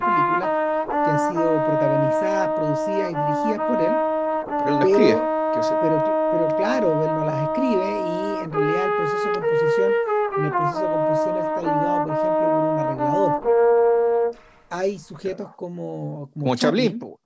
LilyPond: \new Staff \with { instrumentName = "trombone" } { \time 4/4 \tempo 4 = 134 f'4 dis'4 d'4 dis'4~ | dis'2. d'4 | dis'2 d'4 dis'4~ | dis'1~ |
dis'2. gis'4~ | gis'4 ais'4. gis'8 g'8 f'8 | dis'2 d'4 dis'4~ | dis'4 d'4 ais2 | }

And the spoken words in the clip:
películas, que han sido protagonizadas, producidas y dirigidas por él. Pero él no escribe. Pero, pero claro, él no las escribe y en realidad el proceso de composición, en el proceso de composición él está ayudado, por ejemplo, por un arreglador. Hay sujetos como, como, Chaplin,